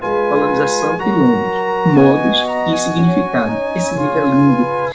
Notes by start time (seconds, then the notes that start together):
0.00 G#3 F4 B4 G#5
0.98 F#3 F#4 A#4 A#5
1.95 B3 D#5 G#5
2.48 A#5
2.72 G#5
2.97 C#4 C#5
3.46 D#4
3.94 C#3 F4
4.45 B4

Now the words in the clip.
Colonização, quilombos, modos e significados. Esse livro é lindo